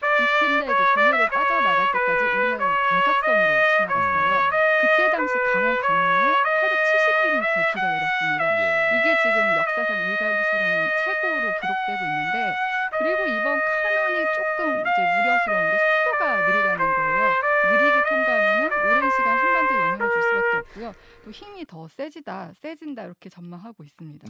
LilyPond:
\new Staff \with { instrumentName = "trumpet" } { \time 4/4 \tempo 4 = 93 d''4 cis''8 d''16 e''16 cis''4 b'4 | cis''4 dis''4 cis''4 dis''4 | b'4 cis''4 dis''4. e''8 | fis''4 e''2 dis''4~ |
dis''2 fis''2 | dis''2. f''4 | dis''4 d''4 c''4 d''4 | dis''4 d''8 c''4. ais'4 | }